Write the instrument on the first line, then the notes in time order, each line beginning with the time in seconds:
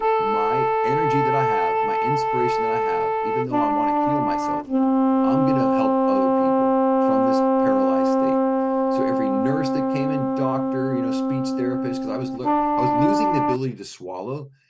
saxophone
0.00 A4
3.47 D4
4.65 C4
12.41 D4